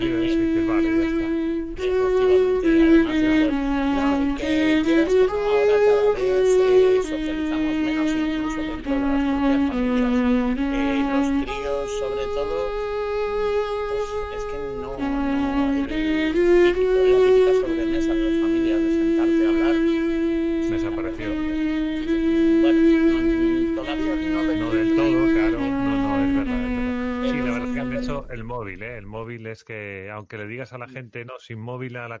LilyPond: \new Staff \with { instrumentName = "viola" } { \time 4/4 \tempo 4 = 68 e'2 fis'4 e'8 dis'8 | cis'4 dis'8 e'16 fis'16 gis'4 fis'4 | dis'2 cis'4 b4 | cis'4 gis'2.~ |
gis'4 cis'4 dis'8 f'8 fis'4 | e'1 | dis'4 e'2 dis'4 | e'4 cis'4 b2 | }